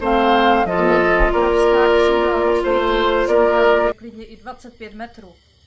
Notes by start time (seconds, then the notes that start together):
0.00 A3 C4 C5 F5
0.64 F3 F4 A4 D#5
1.32 A#3 A#4 D5
2.63 A3 C5
3.26 A#3 A#4 D5